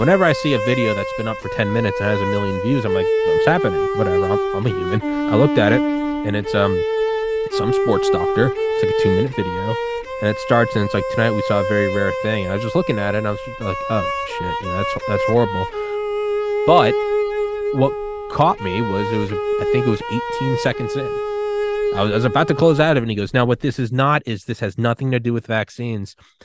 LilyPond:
\new Staff \with { instrumentName = "violin" } { \time 4/4 \tempo 4 = 84 c''2 b'2 | a'4 g'4. fis'8 d'4~ | d'4 a'4. g'4. | a'4 ais'4 c''2~ |
c''2. cis''4 | ais'8 cis''8 c''8 ais'8 gis'2~ | gis'2 ais'4 gis'4 | ais'4 gis'2. | }